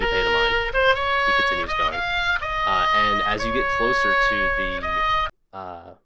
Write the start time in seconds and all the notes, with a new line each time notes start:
0.00 A#4
0.73 C5
0.94 C#5
1.67 D#5
1.91 F5
2.41 D#5
3.38 C#5
4.81 D#5